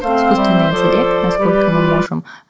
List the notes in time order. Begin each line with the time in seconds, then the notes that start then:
0.00 A3 C4 C5 F5
0.35 G3 E5
0.71 F3 A4 D5
1.38 G3 G4 B4
1.71 F4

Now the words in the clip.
искусственный интеллект, насколько мы можем